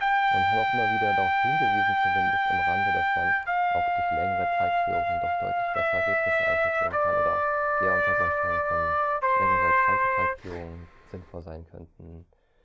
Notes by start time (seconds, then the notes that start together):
0.00 G5
3.46 F5
5.74 E5
6.92 D5
9.22 C5